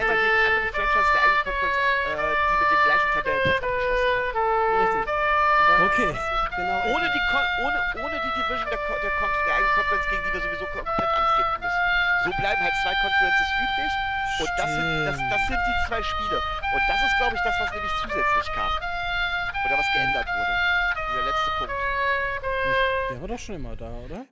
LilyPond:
\new Staff \with { instrumentName = "oboe" } { \time 4/4 \tempo 4 = 83 a'4 d''4 cis''4 d''4~ | d''8 c''8 b'4 a'4 d''4~ | d''8 e''8 f''2 e''4 | d''2. e''4 |
f''4 g''2. | f''4 g''8 f''8 dis''4 g''4 | f''8 dis''8 d''8 dis''8 f''4 g''4 | f''4 dis''4 cis''4 c''4 | }